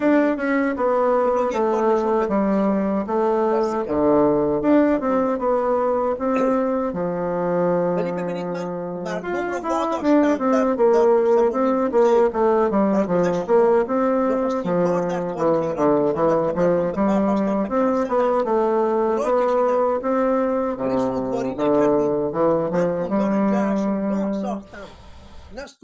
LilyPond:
\new Staff \with { instrumentName = "bassoon" } { \time 4/4 \tempo 4 = 78 d'8 cis'8 b4 a4 g4 | a4 d4 d'8 c'8 b4 | c'4 f2. | f'8 e'8 d'8 c'8 ais4 c'8 ais8 |
a8 g8 f8 ais8 c'4 f4 | e8 d8 e8 f8 g4 c'8 b8 | a4 b4 c'4 c4 | d4 e8 f8 g2 | }